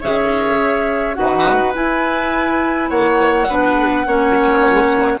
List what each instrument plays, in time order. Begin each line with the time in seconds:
0.00 bassoon C#4, clarinet G#4, oboe C#5, flute E5
1.14 bassoon D#4, clarinet F#4, oboe B4, flute F#5
1.73 clarinet E4, bassoon E4, flute G#5
2.89 bassoon A#3, oboe C#5, flute F#5
3.48 bassoon B3, clarinet D4, oboe B4
4.05 bassoon A#3, clarinet C#4, oboe C#5